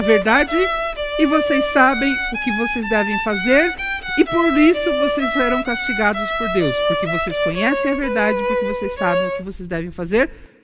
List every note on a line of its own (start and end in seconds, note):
0.00 0.24 D5
0.26 0.47 F#5
0.47 0.95 E5
0.96 1.89 D5
1.89 2.34 F#5
2.34 2.81 G#5
2.82 3.29 A5
3.29 3.76 F#5
3.78 4.01 G5
4.02 4.25 F#5
4.25 4.73 E5
4.73 5.19 D5
5.19 5.65 E5
5.65 6.12 F#5
6.13 6.60 E5
6.60 7.06 D5
7.06 7.29 E5
7.29 7.53 D5
7.54 8.01 C#5
8.02 8.96 B4
8.96 9.43 C#5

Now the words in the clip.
verdade e vocês sabem o que vocês devem fazer e por isso vocês serão castigados por Deus, porque vocês conhecem a verdade, porque vocês sabem o que vocês devem fazer,